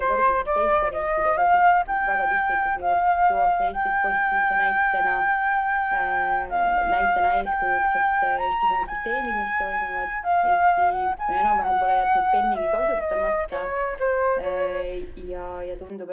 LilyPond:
\new Staff \with { instrumentName = "flute" } { \time 4/4 \tempo 4 = 129 c''4 d''4 dis''4 f''4 | g''2 f''2 | g''1~ | g''2 f''2 |
g''2 ais''4 gis''4~ | gis''2 f''4. fis''8 | gis''4 fis''2 e''4 | dis''4 cis''4 c''4 cis''4 | }